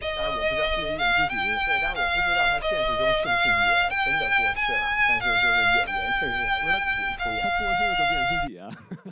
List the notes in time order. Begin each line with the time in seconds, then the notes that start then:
0.01 D#5
0.98 F5
1.29 G5
1.95 F5
2.61 D#5
3.25 F5
3.90 G5
4.55 G#5
5.20 F5
5.86 G5
7.18 F5